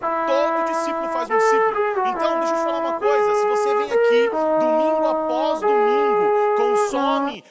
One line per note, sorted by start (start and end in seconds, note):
0.01 1.29 E4
1.29 1.72 A4
1.74 1.95 G#4
1.95 2.15 F#4
2.15 3.01 E4
3.01 3.87 G#4
3.90 4.32 A#4
4.32 5.61 D#4
5.61 6.91 G#4
6.91 7.34 C#4